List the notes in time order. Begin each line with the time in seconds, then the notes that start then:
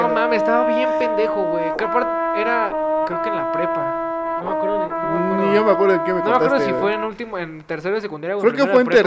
0.00 D#4
1.81 E4
2.70 D#4
3.11 E4
4.48 D#4
4.89 E4